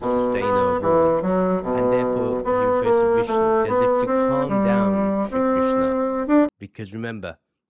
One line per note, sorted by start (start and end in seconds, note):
0.01 0.39 B2
0.39 0.80 B3
0.81 1.21 E3
1.21 1.62 F#3
1.62 2.43 B2
2.44 2.83 B3
2.83 3.24 A#3
3.27 3.67 A3
3.67 4.05 B3
4.05 4.46 C4
4.48 5.29 G3
5.30 6.27 C4
6.27 6.47 D4